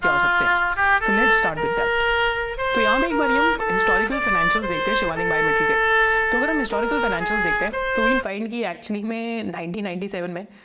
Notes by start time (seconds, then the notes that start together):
0.01 F4
0.76 G4
1.00 A4
1.56 A#4
2.57 C5
3.10 A#4
3.58 A4
4.10 D5
4.61 C5
5.14 A4
6.70 A#4
7.19 G#4
7.72 C5